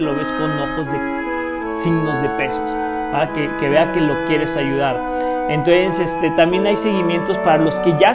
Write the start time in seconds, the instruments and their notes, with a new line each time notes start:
0.00 bassoon C4, clarinet D#4, oboe D#5, flute G#5
0.83 bassoon C#4, clarinet E4, oboe G#4
1.22 bassoon B3
1.59 bassoon A3, oboe C#5
2.05 flute F#5
2.45 clarinet D#4, oboe B4
3.25 bassoon G#3, clarinet E4, flute G#5
3.67 bassoon F#3
4.08 bassoon E3
4.87 bassoon B3, clarinet D#4, flute F#5
5.65 bassoon E3, clarinet E4, flute G#5
6.49 bassoon A3, oboe A4, flute C#5
6.89 bassoon G3
7.27 bassoon F#3, clarinet A3, flute D5
7.72 clarinet B3